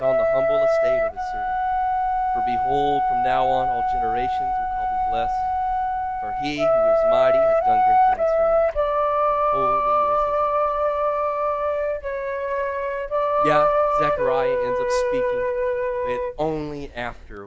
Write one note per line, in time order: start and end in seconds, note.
0.00 1.08 E5
1.08 6.54 F#5
6.57 7.60 E5
7.60 8.15 F#5
8.17 8.71 E5
8.74 12.01 D5
12.01 13.09 C#5
13.09 14.17 D5
14.17 16.35 B4